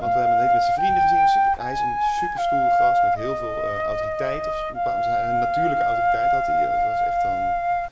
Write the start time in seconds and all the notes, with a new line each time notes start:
0.00 F5
0.76 G5
1.58 G#5
2.37 F5
3.15 D#5
4.73 F5